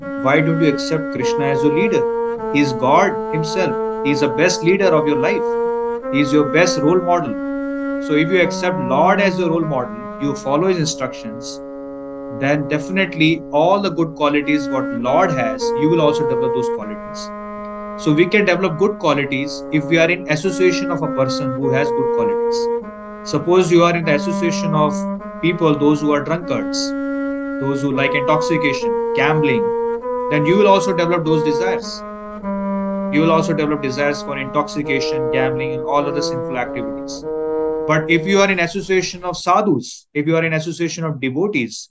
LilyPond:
\new Staff \with { instrumentName = "bassoon" } { \time 4/4 \tempo 4 = 50 cis'4 ais4 a2 | ais4 c'4 cis'4 fis4 | gis4 cis2. | cis'8 c'8 ais4 gis2 |
cis4 cis'8 c'8 ais4 gis4 | g4 gis4 cis'4~ cis'16 b8. | ais4 b4 ais8 gis8 g4 | gis4 dis4 e8 cis8 dis4 | }